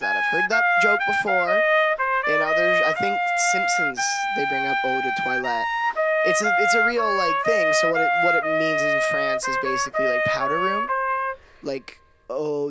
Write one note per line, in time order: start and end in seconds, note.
0.00 0.50 G#5
0.51 0.99 F5
0.99 1.24 G5
1.27 1.46 F5
1.46 1.96 D#5
1.98 2.22 C5
2.22 2.45 D5
2.45 2.95 D#5
2.95 3.94 F5
3.96 5.43 G5
5.43 5.93 A#5
5.95 6.43 D#5
6.43 6.93 F5
6.96 7.43 C#5
7.43 7.93 D#5
7.94 8.42 F5
8.42 9.41 D#5
9.42 9.63 C5
9.63 9.88 C#5
9.93 10.38 D#5
10.38 10.88 C#5
10.88 11.37 C5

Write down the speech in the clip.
that?" I've heard that joke before. In others, I think Simpsons they bring up eau de toilette. It's a it's a real like thing. So what it what it means in France is basically like powder room, like eau